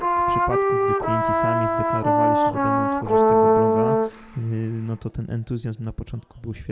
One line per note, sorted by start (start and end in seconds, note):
0.00 0.50 F4
0.50 1.01 G4
1.03 2.02 E4
2.02 2.52 D4
2.52 3.04 C#4
3.08 4.10 A3